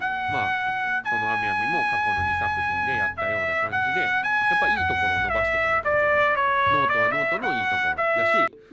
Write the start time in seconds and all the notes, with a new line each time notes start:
0.00 F#5
1.04 G#5
3.16 E5
3.71 F#5
4.23 G#5
4.76 F#5
5.29 E5
5.84 D5
6.35 C#5
6.89 D5
7.11 E5
7.42 F#5
7.97 E5